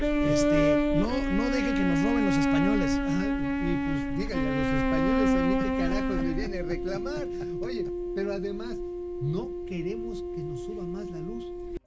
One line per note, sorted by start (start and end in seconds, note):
0.00 1.07 D4
1.10 4.31 C#4
4.31 6.42 C4
6.42 11.77 F4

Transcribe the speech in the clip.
Este, no, no deje que nos roben los españoles. Ajá, y pues díganle a los españoles a mí qué carajos me viene a reclamar. Oye, pero además, no queremos que nos suba más la luz.